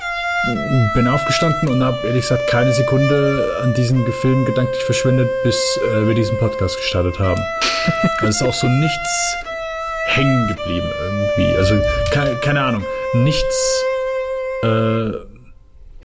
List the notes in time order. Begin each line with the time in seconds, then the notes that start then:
0.00 F5
0.55 E5
1.68 D5
3.94 C5
7.22 E5
8.32 F5
9.45 E5
10.57 D5
12.80 C5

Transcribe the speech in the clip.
bin aufgestanden und habe ehrlich gesagt keine Sekunde an diesen Film gedanklich verschwendet, bis äh, wir diesen Podcast gestartet haben. also ist auch so nichts hängen geblieben irgendwie. Also ke keine Ahnung, nichts äh,